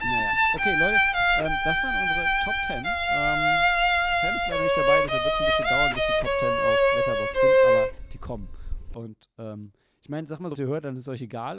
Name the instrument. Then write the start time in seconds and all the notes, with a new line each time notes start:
violin
0.00 A5
0.58 G5
1.13 F5
1.44 G5
2.83 F5
4.51 C#5
5.08 D#5
5.64 F5
5.95 D#5
6.24 C#5
7.34 C5